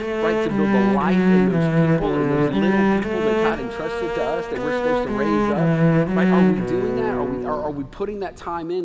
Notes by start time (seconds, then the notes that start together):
0.00 A3
0.49 G3
1.02 F#3
1.51 E3
2.01 D3
2.51 G3
3.03 A3
3.54 A#3
4.56 B3
5.07 G#3
5.56 E3
6.07 F#3
6.59 B2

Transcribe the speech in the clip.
Right? To build the life in those people and those little people that God entrusted to us that we're supposed to raise up right? Are we doing that? Are we, are, are we putting that time in?